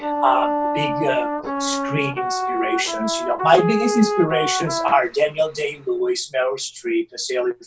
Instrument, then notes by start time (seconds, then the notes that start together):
trombone
0.00 D4
1.44 C#4
2.16 F#4
2.86 E4
3.39 F#4
3.56 G#4
4.29 F#4
4.66 E4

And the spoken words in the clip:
um, big uh, screen inspirations. You know, my biggest inspirations are Daniel Day Lewis, Meryl Streep, Sally